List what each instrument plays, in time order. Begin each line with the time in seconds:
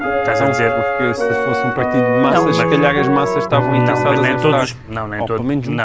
0.00 tuba C#4, trombone G#4, horn C#5, trumpet F5
1.17 tuba A#3, trombone F#4, trumpet F#5
1.77 tuba B3, horn B4, trumpet D#5
2.32 tuba E3, trombone G#4, trumpet C#5
2.94 tuba F#3, trombone F#4, horn A#4
3.22 trombone E4
3.49 tuba B2, trombone D4, horn F#4, trumpet B4